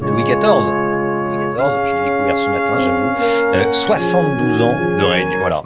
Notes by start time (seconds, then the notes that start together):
0.00 C#3 G#3 F4 C#5
1.57 C#4 G#4 F5
2.76 C4
3.14 A#3 A#4
3.54 F#5
3.95 F3 G#4 G#5
4.33 D#3 F#4
4.75 F3 G#4
5.13 F#3 A#4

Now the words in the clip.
Louis XIV. Louis XIV, je l'ai découvert ce matin, j'avoue. Euh, 72 ans de règne. Voilà.